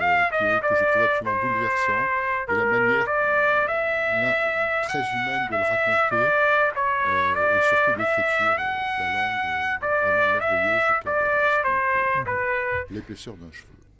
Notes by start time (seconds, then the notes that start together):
0.00 F5
0.31 D#5
0.62 D5
1.25 C5
2.47 A#4
3.06 D5
3.68 E5
4.88 F#5
5.51 E5
6.10 D5
6.75 C#5
7.35 D5
7.98 E5
8.57 F#5
9.81 D5
10.40 E5
11.05 D5
11.63 C5
12.26 B4